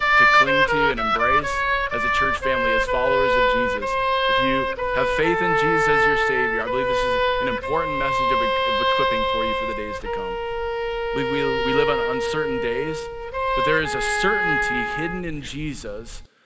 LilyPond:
\new Staff \with { instrumentName = "oboe" } { \time 4/4 \tempo 4 = 126 d''4 c''8 ais'8 e''8 d''8 cis''4 | d''4 c''4 b'2 | c''2 b'4 a'4~ | a'2 b'2 |
c''1~ | c''4 ais'2.~ | ais'1 | c''4 gis'2. | }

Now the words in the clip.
to cling to and embrace as a church family, as followers of Jesus. If you have faith in Jesus as your Savior, I believe this is an important message of, of equipping for you for the days to come. Believe we, we live on uncertain days. But there is a certainty hidden in Jesus